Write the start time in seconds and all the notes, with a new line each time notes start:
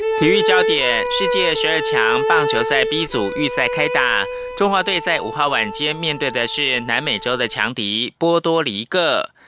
0.00 A4
0.79 B4
1.53 A4
3.10 B4
4.64 A4